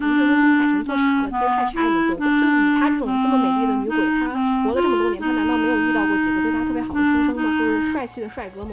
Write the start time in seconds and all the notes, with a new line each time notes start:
0.00 D4
0.85 C#4
1.29 B3
1.73 E4
2.17 D4
3.03 C4
3.86 D#4
4.30 C4
4.73 F4
5.18 D#4
6.91 D4
7.33 D#4